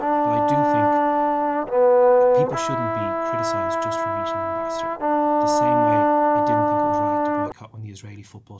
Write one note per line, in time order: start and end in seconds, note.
0.00 1.67 D4
1.67 2.51 B3
2.52 4.99 E4
4.99 7.49 D4